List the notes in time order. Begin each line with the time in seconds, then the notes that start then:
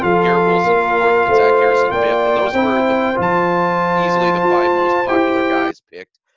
0.00 F3 F4 A4 F5
0.64 A#3 A#4
1.27 A3 C5
1.91 A#3 D5 G5
2.53 C4 E4 C5
3.15 F3 F4
3.21 A5
4.43 F4
5.08 E4 G4 G5